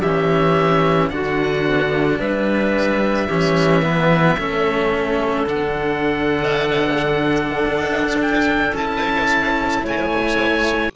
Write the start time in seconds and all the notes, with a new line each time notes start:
0.00 E3 C#4 G4 E5
1.09 D3 D4 F#4 F#5
2.18 G3 B4 E5
3.27 E3 C#4 G4
3.82 B3 B4
4.36 A3 C#4 A4
5.46 D3 D4 F#5
7.67 D4
8.21 G5
8.72 C#4 E4 A5
9.83 A3 C#5 G#5